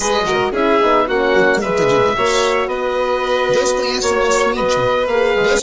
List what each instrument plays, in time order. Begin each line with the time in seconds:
0.00 bassoon G#3, horn G#4, violin B4, oboe D#5
0.26 horn F#4, violin A#4
0.51 bassoon C#4, horn E4, violin G#4, oboe E5
0.80 bassoon B3, horn D#4
1.06 bassoon A#3, horn C#4, violin F#4, oboe F#5
1.61 bassoon G#3, horn G#4, violin B4, oboe E5
2.15 bassoon A#3, horn F#4, violin C#5
2.66 bassoon B3, violin B4, oboe D#5
4.01 bassoon A#3, violin C#5, oboe C#5
4.55 bassoon B3, violin B4, oboe D#5
5.07 bassoon A#3, horn G#4, oboe F5
5.35 bassoon G#3